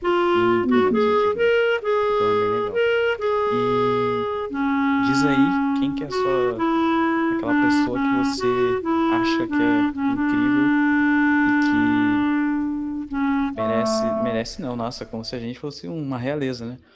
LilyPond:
\new Staff \with { instrumentName = "clarinet" } { \time 4/4 \tempo 4 = 133 f'4. fis'8 gis'4 ais'4 | gis'2 ais'4 gis'4~ | gis'2 cis'2~ | cis'4. fis'4 e'4.~ |
e'8 d'4 cis'4 fis'4 e'8~ | e'4 d'4 cis'8 d'4.~ | d'1~ | d'4 cis'4 a2 | }